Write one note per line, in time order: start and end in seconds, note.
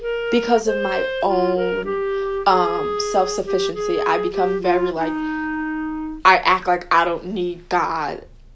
0.00 0.62 A#4
0.65 1.26 C5
1.26 1.56 F4
1.56 1.84 A#4
1.84 2.46 G4
2.48 3.41 G#4
3.44 3.72 G4
3.72 4.32 G#4
4.32 4.61 G4
4.61 4.92 F4
4.96 6.19 D#4